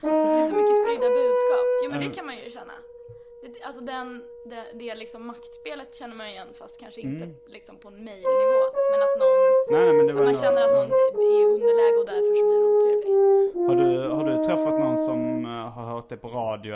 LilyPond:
\new Staff \with { instrumentName = "horn" } { \time 4/4 \tempo 4 = 124 dis'4 gis'8. ais'16 b'2 | ais'1~ | ais'1~ | ais'1~ |
ais'4 c''4 cis''4 c''4 | ais'4 gis'8 cis''4 c''8 gis'4 | ais'4 gis'2 g'4 | f'4 dis'2. | }